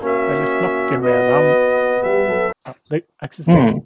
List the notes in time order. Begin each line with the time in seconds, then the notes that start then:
0.00 A#3 C#4 F#4 E5
1.01 B3 D#5
2.01 G3 G4 E5
2.27 F#3 A4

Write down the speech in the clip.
eller snakke med dem. Ja, det eksisterer Mm.